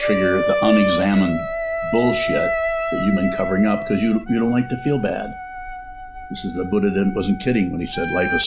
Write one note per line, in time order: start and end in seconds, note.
0.00 1.05 D5
1.11 4.25 E5
4.25 7.92 F#5
7.92 8.44 G5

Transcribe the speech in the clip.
trigger the unexamined bullshit that you've been covering up because you, you don't like to feel bad. This is the Buddha didn't, wasn't kidding when he said life is